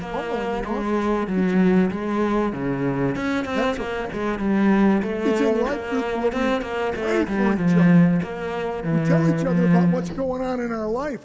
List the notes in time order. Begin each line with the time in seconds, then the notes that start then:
0.00 A#3
0.64 G#3
1.27 F#3
1.90 G#3
2.52 C#3
3.15 C#4
3.44 C4
3.77 A#3
4.12 G#3
4.39 G3
5.02 A3
5.69 A#3
6.32 C4
6.61 A#3
6.95 A3
7.27 G3
7.57 F3
8.22 A#3
8.83 E3
9.45 F3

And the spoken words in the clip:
call in the office. We'll get you connected. That's okay. It's in life group where we pray for each other. We tell each other about what's going on in our life.